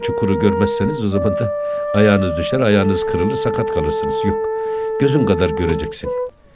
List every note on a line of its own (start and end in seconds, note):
0.00 1.07 A#4
1.11 2.70 D5
2.70 5.97 A4
6.02 6.30 B4